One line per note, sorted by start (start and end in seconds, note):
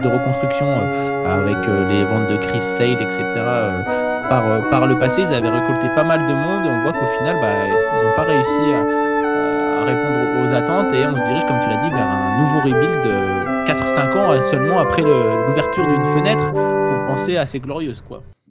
0.00 0.77 C#4
0.00 3.85 C#4
0.00 0.77 C#5
0.00 1.50 F5
0.77 1.53 C#3
0.77 1.54 G#4
1.50 3.84 F#3
1.50 3.86 A#4
1.50 5.35 F#5
3.85 4.24 B3
3.85 4.22 D#4
3.85 6.93 B4
4.22 4.60 C#4
4.22 4.60 E4
4.60 4.99 D#4
4.60 5.00 F#4
4.99 5.37 B3
4.99 5.39 D#4
5.38 6.92 E4
5.38 7.69 E4
5.38 6.93 G#5
6.93 7.69 C#4
6.93 7.70 A4
6.93 8.43 A5
7.69 8.46 A3
7.69 11.15 A4
7.69 8.46 C#5
8.43 10.77 D4
8.43 13.83 D5
8.43 8.82 B5
8.87 9.23 A5
9.23 11.14 F#5
10.77 11.13 C4
11.13 11.90 B3
11.13 11.92 D4
11.13 11.90 G5
11.90 12.67 C4
11.90 12.69 F#4
11.90 12.67 A5
12.69 13.08 A3
12.69 14.81 G4
12.69 13.45 G5
13.09 13.46 B3
13.45 14.23 C4
13.45 14.22 E5
13.83 14.60 C5
14.22 14.99 G3
14.22 14.99 D5
14.63 15.78 B4
14.82 15.01 F4
14.99 15.76 A3
14.99 15.77 E4
14.99 16.55 C5
15.77 16.50 D3
15.77 16.52 F#4
15.77 16.55 A4
16.50 17.27 G3
16.50 17.29 D4
16.50 17.33 G4
16.50 17.32 B4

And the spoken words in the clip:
de reconstruction avec les ventes de Chris Sale, etc. Euh, par, le passé, ils avaient récolté pas mal de monde on voit qu'au final, bah, ils n'ont pas réussi à, euh, à, répondre aux attentes et on se dirige, comme tu l'as dit, vers un nouveau rebuild de 4-5 ans seulement après l'ouverture d'une fenêtre qu'on pensait assez glorieuse. Quoi.